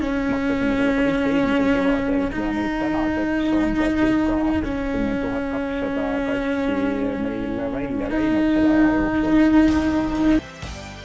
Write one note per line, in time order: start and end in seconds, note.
0.00 2.31 C#4
2.31 4.62 D#4
4.64 8.09 C#4
8.09 10.39 D#4